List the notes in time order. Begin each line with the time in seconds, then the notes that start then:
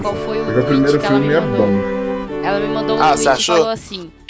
0.00 D3 A3 F#4 D5
1.14 G3 B3 G4 B4
1.71 C4
2.26 D3 D4 F#4 A4